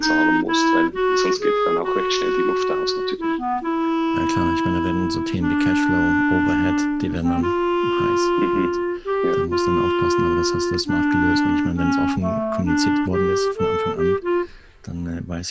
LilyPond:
\new Staff \with { instrumentName = "clarinet" } { \time 4/4 \tempo 4 = 133 dis'4 e'4 fis'4 gis'4 | fis'2. e'8 b8 | e'1 | d'1 |
c'8 f'2.~ f'8 | g'4 f'2. | d'2 cis'4 a4 | d'4 g'4 a'4 g'8 f'8 | }